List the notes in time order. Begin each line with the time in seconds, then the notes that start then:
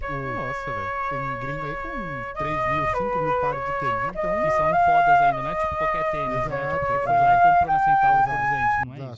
0.01 C#5
2.35 D#5
2.93 B4
3.52 C#5
4.14 D#5
4.72 F5
5.31 D#5
6.49 C#5
7.06 F5
7.67 G5
8.25 G#5